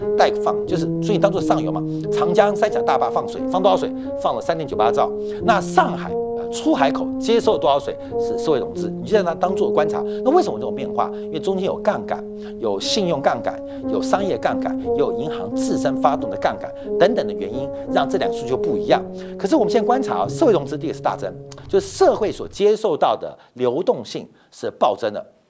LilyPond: \new Staff \with { instrumentName = "tuba" } { \time 4/4 \tempo 4 = 89 gis4 e4 dis4 gis4 | ais4 c'4 cis'4 gis4 | f4 ais4 c'4 cis'4 | ais4 f8 fis8 gis2~ |
gis2. cis'4~ | cis'8 c'8 cis'8 c'8 ais4 c'4 | cis'4 gis4 cis'8 c'8 ais8 gis8 | fis4 gis4 cis2 | }